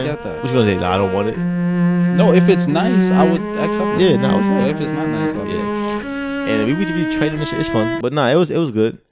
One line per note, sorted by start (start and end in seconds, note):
0.00 1.33 A#3
1.35 2.68 F3
2.69 3.36 F#3
3.37 4.01 G#3
4.01 4.68 G3
4.70 5.35 D#3
5.35 6.01 G#3
6.02 6.68 C#4
6.68 7.35 D#4
7.36 8.01 E4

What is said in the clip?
I get that. What you gonna say? Nah, I don't want it. No, if it's nice, I would accept it. Yeah, no, nah, it was But if it's not nice, I'll be Yeah, like, and we would be trading and shit. It's fun, but nah, it was it was good.